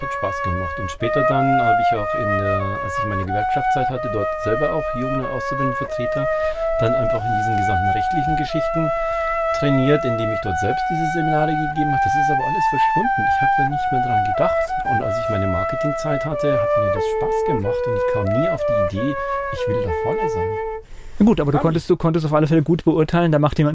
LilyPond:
\new Staff \with { instrumentName = "flute" } { \time 4/4 \tempo 4 = 92 cis''4. dis''8 f''4 dis''4 | cis''4 fis''4 dis''2 | cis''4 dis''4 e''4 fis''4~ | fis''4 e''2. |
fis''2 g''4 a''4 | g''4 fis''4 e''8 fis''16 g''16 e''4~ | e''4 d''4 a'4 b'4 | e''8 d''8 cis''4 b'8 a'4. | }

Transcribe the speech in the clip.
hat Spaß gemacht. Und später dann habe ich auch in der, als ich meine Gewerkschaftszeit hatte, dort selber auch Jugend- Auszubildendenvertreter, dann einfach in diesen gesamten rechtlichen Geschichten trainiert, indem ich dort selbst diese Seminare gegeben habe. Das ist aber alles verschwunden. Ich habe da nicht mehr dran gedacht. Und als ich meine Marketingzeit hatte, hat mir das Spaß gemacht und ich kam nie auf die Idee, ich will da vorne sein. Na gut, aber du konntest, du konntest auf alle Fälle gut beurteilen, da macht jemand